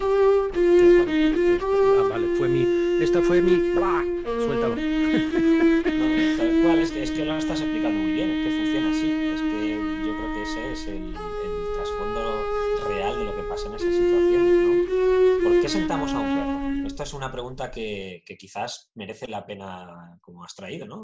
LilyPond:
\new Staff \with { instrumentName = "viola" } { \time 4/4 \tempo 4 = 113 g'4 f'4 dis'8 f'8 g'4 | f'1 | ais4 dis'4 e'4 dis'4 | e'4 dis'2.~ |
dis'1~ | dis'4 gis'2.~ | gis'2 f'2 | fis'4 f'8 dis'8 cis'2 | }